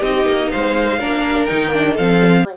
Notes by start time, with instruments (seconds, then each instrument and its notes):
0.00 cello C4, viola D#4, violin G4 D#5
0.27 cello A#3
0.51 cello G#3, violin C5 F5
0.99 cello A#3, viola D4, violin A#4
1.45 cello D#3, viola D#4, violin G5
1.72 viola D4
1.94 cello F3, viola C4, violin A4 F5